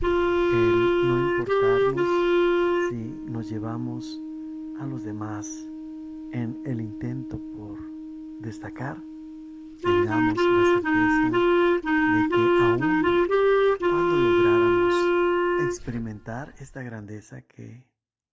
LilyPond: \new Staff \with { instrumentName = "clarinet" } { \time 4/4 \tempo 4 = 122 f'2. g'4 | f'2 dis'2~ | dis'1~ | dis'1~ |
dis'1 | f'8 dis'8 f'4 dis'4 f'4 | dis'4 f'4 dis'8 f'8 g'4 | f'1 | }